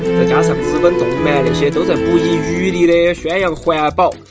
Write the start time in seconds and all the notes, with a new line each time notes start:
0.00 F3 C4 A4
0.29 E3 D4
0.45 E4
0.59 D3 F4 B4
0.85 B2
1.14 E3 E4 G#4
1.43 D4
1.69 A2 C4 E4 A4